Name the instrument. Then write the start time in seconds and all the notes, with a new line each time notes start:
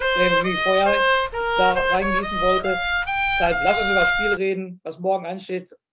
oboe
0.00 C5
0.44 D#5
0.85 C5
1.32 A#4
1.74 C5
2.00 C#5
2.22 D#5
2.63 F5
3.06 G5
3.50 F5